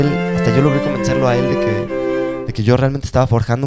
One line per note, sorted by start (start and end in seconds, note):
0.00 0.64 F3
0.00 0.64 A4
0.00 1.25 C5
0.00 0.31 F5
0.34 0.64 E5
0.64 1.87 G3
0.64 0.95 D4
0.64 0.95 D5
0.95 1.26 E4
0.95 1.26 C5
1.25 1.87 F4
1.25 1.86 B4
1.25 1.87 D5
1.87 2.48 C3
1.87 2.48 E4
1.87 2.49 G4
1.87 2.48 C5